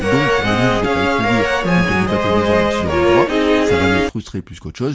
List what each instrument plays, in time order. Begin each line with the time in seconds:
0.00 cello A#3, viola A#4, violin C#5 F#5
0.42 cello C4, viola G#4, violin D#5
0.83 cello C#4, violin C#5 F5
1.23 cello A#3, viola A#4
1.43 violin F#5
1.64 cello F3, viola G#4, violin G#5
1.89 cello F#3
2.06 cello G#3, violin C5 D#5
2.85 cello A#3, violin A#4 C#5
2.92 viola F4
3.27 cello C4, viola D#4, violin G#4 D#5
3.69 viola C#4, cello C#4, violin F5
3.91 viola D#4